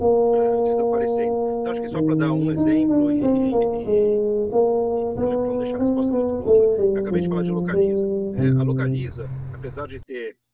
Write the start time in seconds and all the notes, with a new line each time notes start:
0.00 A#3
1.92 D#3
2.56 D#4
2.88 D4
3.21 C4
3.52 A#3
3.85 G#3
4.52 A#3
5.16 B3
5.79 C4
6.11 B3
6.46 A3
6.78 G3
7.10 F3
7.72 G3
8.37 C3